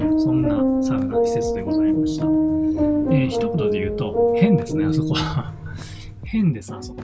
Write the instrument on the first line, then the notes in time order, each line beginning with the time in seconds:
tuba
0.00 D#4
0.43 D4
0.55 C4
1.12 A#3
1.66 D#4
1.93 D#3
2.19 D#4
2.77 D4
3.06 C4
3.31 A#3
3.57 G#3
4.13 A#3
4.69 D#3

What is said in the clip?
そんなサウナ施設でございました、えー、一言で言うと変ですねあそこは。変ですあそこ。